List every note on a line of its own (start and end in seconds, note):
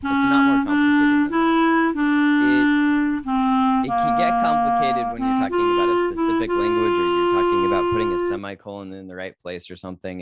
0.02 0.66 C#4
0.66 1.29 D4
1.29 1.94 E4
1.94 3.23 D4
3.24 3.87 C4
3.87 5.16 A#3
5.16 5.48 C4
5.49 6.13 F4
6.13 6.45 E4
6.46 8.38 F4